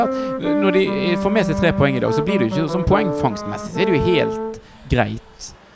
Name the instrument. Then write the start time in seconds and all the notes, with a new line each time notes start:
bassoon
0.00 C4
0.42 D4
0.84 G3
2.04 A3
2.27 G3
2.50 F#3
2.66 E3
2.88 D3
3.28 G#3
3.73 A3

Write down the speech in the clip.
vært Når de får med seg tre poeng i dag, så blir det jo ikke sånn poengfangstmessig så er det jo helt greit.